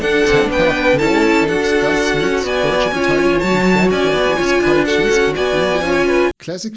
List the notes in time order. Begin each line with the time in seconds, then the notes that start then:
0.00 D4 A4 F#5
0.26 C4
0.48 B3 B4 G5
0.98 C#4 E4 A4 A5
1.48 D4 F#4 F#5
2.20 C#4
2.43 B3 D5 G#5
2.91 C#4 F4 C#5
3.39 F#3 F#4 A5
3.90 C#4 D5 G#5
4.12 B3
4.37 C#4 F4 C#5
4.59 D4 B4
4.84 F#4 A4 F#5
5.09 C#4
5.35 B3 D5 G#5
5.81 C#4 F4 C#5
6.07 B4